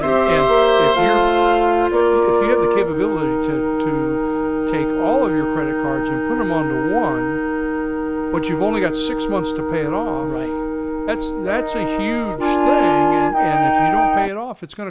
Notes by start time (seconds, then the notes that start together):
0.00 C4 G4 C5 E5
0.48 A#3
0.94 A3 F4 F5
1.90 A#3 A#4 D5
2.85 D#3 D#4 G5
11.44 D#4
12.38 D4 F4 G#5
13.32 D#4 G5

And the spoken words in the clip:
And and if you're if you have the capability to to take all of your credit cards and put them onto one, but you've only got six months to pay it off. Right. That's that's a huge thing, and and if you don't pay it off, it's going